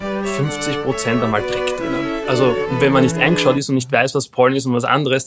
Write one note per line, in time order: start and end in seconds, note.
0.00 0.44 G3
0.00 0.46 G4
0.00 0.22 B4
0.00 0.21 D5
0.22 0.44 C#5
0.22 0.42 E5
0.42 0.90 D3
0.42 1.14 A4
0.42 0.87 D5
0.42 0.87 F#5
0.87 1.35 A3
0.87 1.31 C#5
0.87 1.35 E5
1.15 1.35 G4
1.35 1.78 B3
1.35 1.78 F#4
1.35 2.03 B4
1.35 1.79 D5
1.78 2.22 C#4
1.78 2.23 E4
1.78 2.24 E5
2.03 3.13 A4
2.22 2.56 D4
2.22 2.67 F#4
2.22 2.45 D5
2.45 2.67 C#5
2.57 2.67 D3
2.67 3.57 E3
2.67 2.89 B3
2.67 2.89 B4
2.91 3.15 C#4
2.91 3.14 A4
3.13 3.58 D4
3.13 3.58 G#4
3.13 3.58 B4